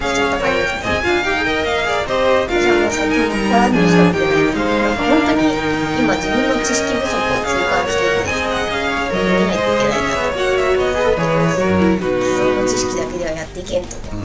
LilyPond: <<
  \new Staff \with { instrumentName = "violin" } { \time 4/4 \tempo 4 = 145 f''4 g''4 gis''4 g''4 | f''4 dis''4 f''4 g''8 gis''8 | ais''4 gis''4 g''4 f''4~ | f''4 g''2.~ |
g''4 gis''4 f''4 fis''4 | gis''8 fis''8 f''4 dis''2 | e''4 fis''8 e''8 dis''4 cis''4~ | cis''4 b'2. | }
  \new Staff \with { instrumentName = "violin" } { \time 4/4 cis''2 dis''8 f''4 dis''8~ | dis''8 d''8 c''4 ais'2~ | ais'4 gis'4 g'4 c''4 | ais'2. dis''4~ |
dis''2 cis''2 | dis''4. cis''4. c''4 | cis''2~ cis''8 b'4. | ais'4 fis'2. | }
  \new Staff \with { instrumentName = "viola" } { \time 4/4 gis'4 ais'4 gis'8 f'8 g'16 gis'16 ais'8~ | ais'8 gis'8 g'4 f'4 dis'4~ | dis'4 d'4 dis'2 | d'4 dis'2 ais'4~ |
ais'4 gis'2 ais'4 | gis'2 ais'4 gis'4~ | gis'4 fis'4. gis'16 a'16 gis'4 | fis'8 e'8 dis'2. | }
  \new Staff \with { instrumentName = "cello" } { \time 4/4 cis'4 c'8 ais8 c'8 d'8 dis'4 | ais4 c'4 d'4 dis'4 | g4 f4 dis4 gis4 | ais4 dis2 dis'4 |
cis'4 c'4 cis'8 b8 ais4 | c'4 cis'4 fis4 gis4 | cis'8 b8 ais4 b4 e4 | fis4 b,2. | }
>>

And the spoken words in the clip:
しちゃった感じですね、うん私はもう最近もうホラーアニメしか見てないな。なんか本当に今自分の知識不足を痛感していてですねやっぱ見ないといけないなと思って見てます。既存の知識だけではやっていけんとうん、うん。